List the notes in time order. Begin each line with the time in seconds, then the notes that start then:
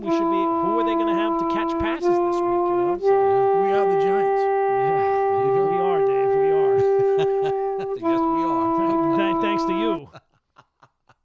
0.00 E4
1.97 F4
2.98 G4
7.97 E4